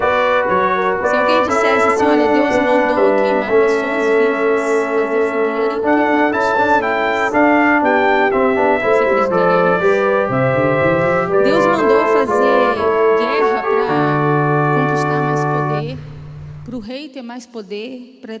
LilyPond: <<
  \new Staff \with { instrumentName = "trumpet" } { \time 4/4 \tempo 4 = 121 d''4 cis''4 d''4 e''4 | fis''2 e''2~ | e''2.~ e''8. fis''16~ | fis''8. a''4 g''4 f''4 g''16~ |
g''8. e''2 d''4~ d''16~ | d''8. e''2 d''4 c''16~ | c''8. d''4 cis''2~ cis''16 | d''1 | }
  \new Staff \with { instrumentName = "horn" } { \time 4/4 b'4. ais'8 b'4 a'4~ | a'4 b'2 a'4~ | a'1~ | a'2.~ a'8. g'16~ |
g'4.~ g'16 c''2 b'16~ | b'8. c''2 b'4 a'16~ | a'8. b'4 a'2~ a'16~ | a'1 | }
  \new Staff \with { instrumentName = "trombone" } { \time 4/4 fis'2. e'4 | d'2. cis'4~ | cis'2.~ cis'8. d'16~ | d'8. e'8 d'8 e'4 d'4~ d'16~ |
d'8. c'8 d'8 e'4 a'4 g'16~ | g'2.~ g'16 f'8 e'16~ | e'8. f'4 e'4~ e'16 fis'8 g'8 | fis'1 | }
  \new Staff \with { instrumentName = "tuba" } { \time 4/4 b4 fis4 b4 cis'4 | d'4 b4 g4 a4~ | a2.~ a8. d'16~ | d'8. cis'2 d'4 b16~ |
b8. c'8 b8 a8 g8 f4 g16~ | g8. c8 d8 e8 f8 g4 a16~ | a8. gis4 a2~ a16 | d1 | }
>>